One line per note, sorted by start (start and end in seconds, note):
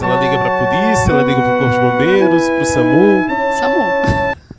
0.00 1.09 F#3
0.00 2.17 F#4
0.00 1.07 C#5
0.00 1.07 A5
1.07 2.18 B3
1.07 3.26 B4
1.07 2.16 F#5
2.17 4.33 E4
2.17 2.72 E4
2.17 3.28 G#5
2.72 3.27 D#4
3.28 4.33 C#4
3.28 4.33 C#5
3.28 4.33 A5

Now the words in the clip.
Ela liga para a polícia, ela liga para o Corpo de Bombeiros, para o SAMU? SAMU.